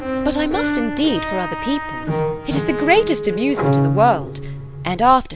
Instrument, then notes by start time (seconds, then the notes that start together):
double bass
0.00 C4
0.52 D4
1.06 D#4
2.07 D#3
2.55 G#3
3.62 C#3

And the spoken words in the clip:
But I must indeed for other people. It is the greatest amusement in the world. And after